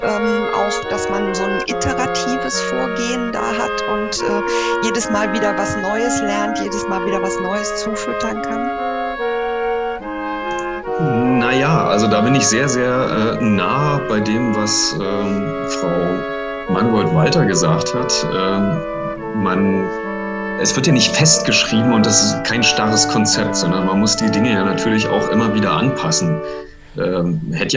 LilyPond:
<<
  \new Staff \with { instrumentName = "flute" } { \time 4/4 \tempo 4 = 72 f''4 fis''4 f''4 dis''4~ | dis''4 cis''4 dis''4 f''4 | cis''4 dis''4 f''4 fis''4 | gis''4 fis''4 f''4 dis''4~ |
dis''4 cis''4 e''2 | fis''4 d''4 e''8 d''8 cis''4~ | cis''4 d''4 e''4 fis''4 | e''2 d''2 | }
  \new Staff \with { instrumentName = "oboe" } { \time 4/4 cis''4. c''8 cis''2 | c''4 ais'4 gis'2 | ais'8 cis''4 c''8 cis''2 | c''4 ais'8 c''8 cis''2 |
c''4 gis'4 cis''2~ | cis''4 b'2 a'4~ | a'2 g'4 fis'4 | b'4 a'2. | }
  \new Staff \with { instrumentName = "clarinet" } { \time 4/4 ais'8 gis'8 fis'4 gis'4 ais'4 | gis'4 f'4 dis'4 cis'8 dis'8 | f'4 gis'2 ais'4 | dis'8 f'8 fis'4 gis'4. dis'8 |
gis'8 fis'8 e'4 gis'2 | fis'2 e'2~ | e'4 a4 cis'4 d'4~ | d'4 cis'4 fis'2 | }
  \new Staff \with { instrumentName = "bassoon" } { \time 4/4 ais4 dis4 f4 fis4 | gis4 ais4 c'4 cis'4 | ais4 gis4 cis'8 c'8 ais4 | gis4 dis4 f8 fis8 gis4~ |
gis4 cis4 cis'2 | ais4 b8 a8 gis4 a4 | g4 fis4 e4 d4 | g4 a4 d2 | }
>>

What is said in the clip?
ähm, auch, dass man so ein iteratives Vorgehen da hat und äh, jedes Mal wieder was Neues lernt, jedes Mal wieder was Neues zufüttern kann? Naja, also da bin ich sehr, sehr äh, nah bei dem, was ähm, Frau Mangold-Walter gesagt hat. Ähm, man, es wird ja nicht festgeschrieben und das ist kein starres Konzept, sondern man muss die Dinge ja natürlich auch immer wieder anpassen ähm, hätte